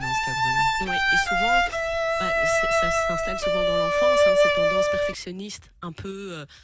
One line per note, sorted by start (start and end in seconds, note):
0.00 0.86 A5
0.86 1.25 G5
1.25 1.68 F5
1.71 3.41 E5
3.41 5.13 D5